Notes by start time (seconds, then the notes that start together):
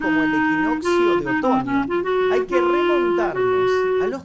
0.00 D#4
0.81 F4
1.23 D#4
1.42 C4
1.64 C#4
1.87 F4
2.02 F#4
2.49 F4
3.31 F#4